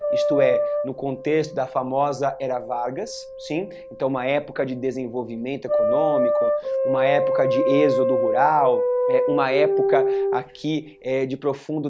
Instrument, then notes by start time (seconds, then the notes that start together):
horn
0.00 D5
0.92 C5
5.68 D5
6.63 C5
8.57 B4
9.48 G4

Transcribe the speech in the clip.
isto é, no contexto da famosa Era Vargas, sim? Então, uma época de desenvolvimento econômico, uma época de êxodo rural, é, uma época aqui é, de profundo